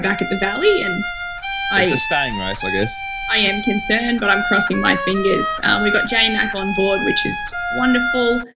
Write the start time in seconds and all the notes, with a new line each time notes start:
0.02 F5
1.42 G5
1.87 A5
2.32 A#5
2.60 G#5
2.81 G5
4.23 F5
4.72 C#5
5.13 D#5
5.61 F5
6.08 G5
6.57 G#5
7.52 F5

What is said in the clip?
back at the valley. And it's a staying race, I guess. I am concerned, but I'm crossing my fingers. Um, we've got J Mac on board, which is wonderful.